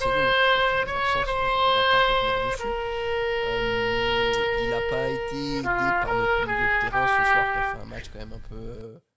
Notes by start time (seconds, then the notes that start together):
0.00 C5
0.86 C#5
1.26 C5
2.58 A#4
5.63 F4
6.06 A#4
6.47 G#4
6.92 G4